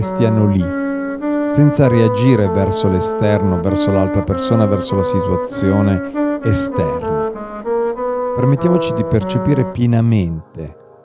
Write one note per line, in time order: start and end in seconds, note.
0.00 0.58 F#3
0.58 1.19 C#4
1.19 1.80 D4
1.81 2.42 B3
2.42 3.65 A3
3.65 4.26 D4
4.30 4.87 C4
4.87 5.48 B3
5.49 6.11 C#4
6.13 6.40 D4
6.40 6.70 C#4
6.70 7.00 B3
7.00 7.30 A3
7.34 7.63 G#3
7.63 7.94 A#3
7.94 8.55 B3
8.56 9.17 E3
9.19 9.76 F#3